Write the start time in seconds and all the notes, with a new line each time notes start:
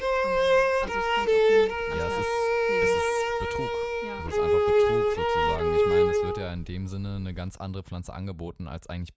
0.00 C5
0.87 A#4
1.26 A4
1.69 A#4
4.30 G#4
5.16 A#4
5.58 G#4